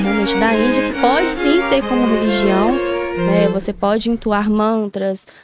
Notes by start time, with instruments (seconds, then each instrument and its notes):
0.00 cello A#3, viola C#4, violin A#4 F5
0.25 violin F#5
0.46 cello G#3, viola D#4, violin C5 G#5
0.92 cello A#3, viola C#4, violin A#4 F#5
1.14 cello C4, viola D#4
1.35 cello C#4, viola F4, violin G#4 F5
1.57 viola G4, violin A#4
1.80 cello G#3, viola G#4, violin C5 D#5
2.04 viola F#4
2.23 cello A3, viola F4, violin F5
2.46 violin D#5
2.69 cello A#3, violin C#5
2.91 violin A#4
3.16 cello F3, violin C5
3.36 violin A4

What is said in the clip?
realmente da Índia que pode sim ter como religião, né? Você pode entoar mantras,